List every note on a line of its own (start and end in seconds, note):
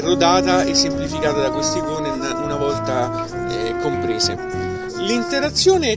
0.00 1.09 C#4
1.09 2.17 D#4
2.17 3.26 E4
3.29 4.36 F4
4.36 4.90 F#4
4.92 5.46 F4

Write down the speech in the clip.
rodata e semplificata da queste icone una volta eh, comprese. L'interazione